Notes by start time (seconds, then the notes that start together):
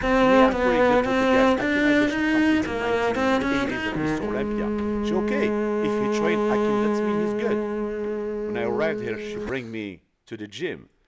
0.02 C4
0.52 B3
1.04 C4
1.60 D4
2.10 D#4
2.66 A#3
3.15 C4
3.41 C#4
3.70 D#4
3.95 D#3
4.21 G#3